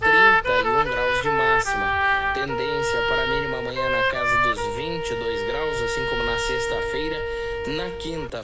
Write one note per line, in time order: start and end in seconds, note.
0.01 0.42 A4
0.44 0.64 B4
0.64 0.84 A4
0.84 1.23 B4
1.23 1.64 A4
1.64 2.47 G4
2.48 3.72 A#4
3.74 4.14 C5
4.14 4.55 D5
4.56 8.28 A#4